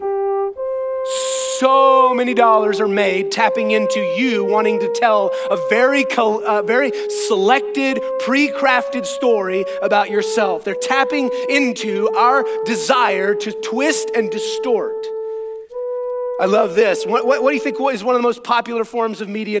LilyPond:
\new Staff \with { instrumentName = "horn" } { \time 4/4 \tempo 4 = 107 g'4 c''2 b'4 | g'2 c''4. ais'8~ | ais'4 c''2 gis'4~ | gis'2 c''4 cis''4~ |
cis''2 a'4 b'4~ | b'4 a'2 gis'4 | a'1 | b'2 a'2 | }